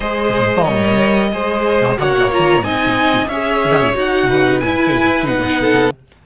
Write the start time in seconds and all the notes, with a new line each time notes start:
0.00 G#3 G#4 C5 D#5
0.63 G3 A#4 C#5
1.32 G#3 G#4 C5
1.97 A#3 F#4 C#5 F#5
2.31 F4 A#5
2.61 C4 D#4 D#5 G#5
3.28 C#4 G#4 C#5 E5
3.93 D#4 F#4 F#5
4.29 B4
4.59 E4 G#5
5.25 B3 D#4 F#5
5.60 A4